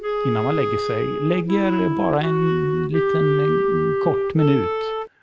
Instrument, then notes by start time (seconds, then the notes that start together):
clarinet
0.00 G#4
1.45 E4
2.19 F#4
2.90 G4
4.34 A4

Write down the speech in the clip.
innan man lägger sig lägger bara en liten en kort minut